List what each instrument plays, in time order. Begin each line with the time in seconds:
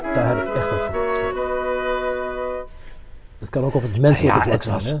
0.00 bassoon C#4, clarinet E4, oboe G#4, flute E5
0.26 clarinet F#4, oboe A#4
0.45 bassoon G#3, clarinet G#4, oboe B4
0.89 bassoon A#3, clarinet F#4, oboe C#5
1.32 bassoon B3, oboe B4, flute D#5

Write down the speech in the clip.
daar heb ik echt wat van opgestoken? Het kan ook op het menselijke nou ja, vlak het zijn.